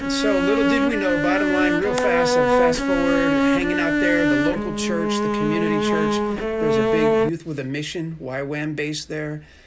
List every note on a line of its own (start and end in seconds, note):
0.00 0.91 C#4
0.91 1.82 D4
1.83 2.74 B3
2.78 3.62 C#4
3.62 4.52 D4
4.54 6.36 G#3
6.40 7.29 A3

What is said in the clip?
So little did we know, bottom line, real fast, uh, fast forward, hanging out there, the local church, the community church. There's a big youth with a mission, YWAM base there.